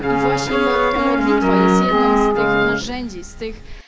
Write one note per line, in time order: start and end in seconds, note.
0.00 0.47 C#3
0.00 0.47 C#4
0.00 0.47 G#4
0.00 1.41 F5
0.47 0.70 C#4
0.47 0.93 G#4
0.47 1.19 C#5
0.70 0.94 B3
0.93 1.18 A#3
0.93 1.86 C#4
1.18 1.41 G#3
1.18 1.39 G#4
1.39 1.88 F#3
1.39 1.85 A#4
1.39 2.34 D#5
1.88 2.34 G#3
1.88 2.33 C4
1.88 2.81 G#4
2.33 2.81 C#3
2.33 2.80 G#3
2.33 2.81 F5